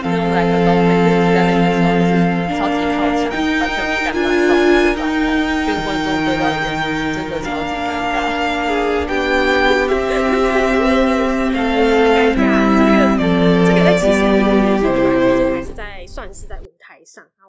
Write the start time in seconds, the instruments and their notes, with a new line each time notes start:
0.00 cello F3, viola C4, violin A4 F5
2.48 cello A#3, viola D4, violin A#4
3.29 viola D#4, cello D#4, violin G5
4.13 cello D4, viola F4, violin G#5
4.95 cello D#4, viola D#4, violin G5
5.77 cello D#3
7.43 cello A#3, viola D4, violin F5
8.66 violin G#4
9.07 cello B3, violin G4 G5
9.88 viola C4, cello C4, violin E5
11.52 cello A3, violin A4 F5
12.35 cello G3, violin E4 E5
13.17 cello F3, violin A4 D5
14.00 cello G3, viola B3, violin G4
14.81 cello C3, viola E4, violin C5